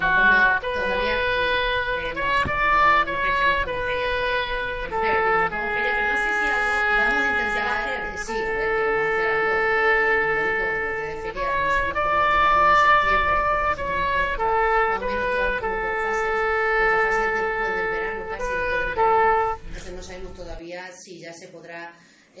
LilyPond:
\new Staff \with { instrumentName = "oboe" } { \time 4/4 \tempo 4 = 98 fis'4 b'2~ b'8 cis''8 | d''4 cis''4 b'2 | a'4 gis'2.~ | gis'4. a'2~ a'8~ |
a'2~ a'8 cis''4 d''8~ | d''2~ d''8 cis''4 a'8~ | a'8 b'4 a'2~ a'8~ | a'2 b'4 a'4 | }